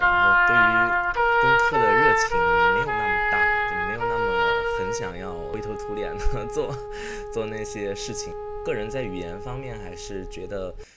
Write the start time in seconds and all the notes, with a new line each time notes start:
0.00 F4
1.15 A#4
1.72 A4
2.30 A#4
2.86 G#4
3.98 A#4
5.13 G#4